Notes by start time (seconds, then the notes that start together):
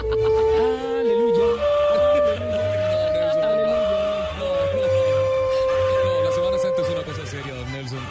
0.00 A4
0.80 A#4
1.58 D5
2.38 D#5
4.37 C#5
4.72 C5